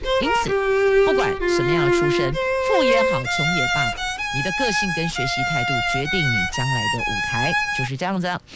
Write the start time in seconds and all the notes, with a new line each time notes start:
0.04 C5
0.23 A#4
0.47 G4
1.40 F4
2.33 C5
3.24 F5
3.97 F#5
4.18 G#5
5.14 F5
6.04 F#5
6.52 A#5
6.98 G#5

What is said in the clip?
因此，不管什么样的出身，富也好，穷也罢。你的个性跟学习态度决定你将来的舞台，就是这样子。